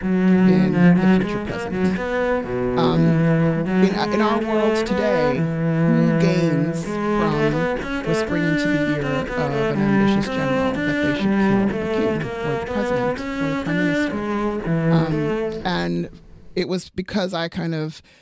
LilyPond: \new Staff \with { instrumentName = "cello" } { \time 4/4 \tempo 4 = 123 fis4. f8 fis8 gis8 ais8 fis8 | b4 b,4 e4. fis8 | gis4 a4 b4 e4~ | e2 gis4 a8 b8 |
cis'8 a8 d'4. c'8 b8 a8 | g4 c'4 d'4 g4 | a4 ais4 b4 cis'4 | d'4 gis4 e4 a4 | }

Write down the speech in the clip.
in the future present. Um, in in our world today, who gains from whispering into the ear of an ambitious general that they should kill the king or the president or the prime minister? Um, and it was because I kind of